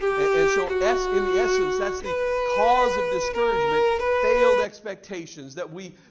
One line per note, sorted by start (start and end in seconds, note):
0.00 0.66 G4
0.69 2.01 F#4
2.04 3.33 B4
3.33 3.99 A#4
3.99 4.65 B4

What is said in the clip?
And, and so, es, in the essence, that's the cause of discouragement failed expectations, that we